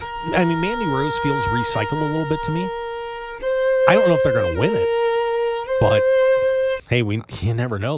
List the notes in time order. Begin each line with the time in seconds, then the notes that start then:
0.00 A#4
3.41 C5
4.54 A#4
5.67 C5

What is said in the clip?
I mean, Mandy Rose feels recycled a little bit to me. I don't know if they're going to win it, but hey, we you never know.